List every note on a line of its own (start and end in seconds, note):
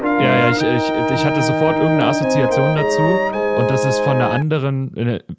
0.00 0.56 D4
0.00 0.55 F4
0.00 2.20 A#4
0.00 0.59 F5
0.55 4.40 D#4
0.55 1.11 D#4
0.55 2.22 G5
1.11 1.66 D#3
1.67 1.94 D#4
1.94 2.21 D4
2.21 2.49 C4
2.21 2.76 C5
2.21 2.50 G#5
2.49 2.76 A#3
2.49 2.76 G5
2.76 3.04 G#3
2.76 3.31 C#5
2.76 3.31 A#5
3.04 3.32 G3
3.32 4.42 G#3
3.32 4.42 C5
3.32 4.42 G#5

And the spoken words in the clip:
ja, ja, ich, ich, ich hatte sofort irgendeine Assoziation dazu und dass es von einer anderen,